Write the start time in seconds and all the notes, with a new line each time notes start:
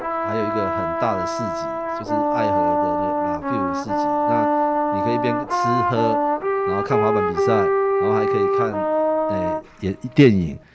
0.00 E4
2.06 D4
3.41 C#4
3.86 D4
5.49 F4
5.95 D4
6.40 G4
6.89 G#4
7.34 G4
8.71 D#4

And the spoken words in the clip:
还有一个很大的市集，就是爱河的那个 La View 市集。那你可以一边吃喝，然后看滑板比赛，然后还可以看，诶、欸，也电影，